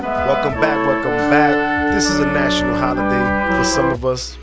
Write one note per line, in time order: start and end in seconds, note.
0.00 0.52 G#3
0.00 0.51 B3
0.00 0.50 B4
0.00 0.54 E5
0.50 1.01 A3
0.50 1.05 E4
0.50 2.92 A4
0.50 1.03 C#5
1.01 2.03 D3
1.01 3.43 D4
1.01 2.03 F#5
2.03 2.95 F#3
2.03 2.92 D5
2.94 3.46 G3
2.94 3.95 G4
2.94 3.69 B4
3.43 3.71 F#3
3.43 3.94 E4
3.69 3.95 E3
3.69 3.95 C5